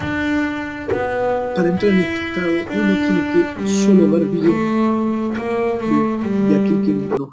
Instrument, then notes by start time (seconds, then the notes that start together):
double bass
0.00 D4
0.91 B3
1.77 E4
2.68 D4
3.56 G3
4.47 A3
5.37 A#3
5.80 A3
6.22 G3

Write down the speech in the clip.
Para entrar en este estado uno tiene que solo ver bien de, aquel que nos